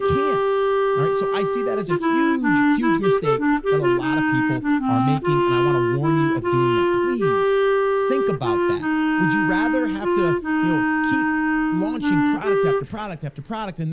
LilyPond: \new Staff \with { instrumentName = "clarinet" } { \time 4/4 \tempo 4 = 150 g'1~ | g'8. f'16 e'4 d'4 e'8 g'8 | a'8 d'8 g'8 f'8 dis'4. d'8 | c'4 f'2 e'4 |
f'2 g'2~ | g'4 f'4 dis'2~ | dis'4 f'4 dis'2~ | dis'2 d'4 g'4 | }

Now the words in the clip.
can't. All right. So I see that as a huge, huge mistake that a lot of people are making. And I want to warn you of doing that. Please think about that. Would you rather have to, you know, keep launching product after product after product and